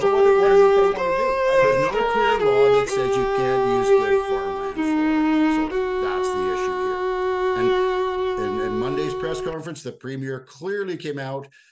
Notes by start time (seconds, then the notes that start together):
0.00 G4
0.97 C5
1.93 A#4
2.39 G#4
2.89 G4
4.75 D#4
5.70 F#4